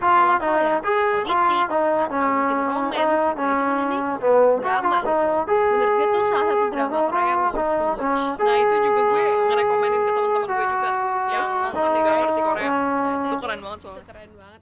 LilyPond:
\new Staff \with { instrumentName = "trombone" } { \time 4/4 \tempo 4 = 143 f'4 dis'4 gis'4 f'4 | dis'4 cis'2 dis'4 | cis'2 b4 fis'8 f'8 | dis'4 gis'2. |
cis'8 dis'8 f'4 dis'4 cis'4 | gis'1~ | gis'4 fis'2. | dis'2 cis'2 | }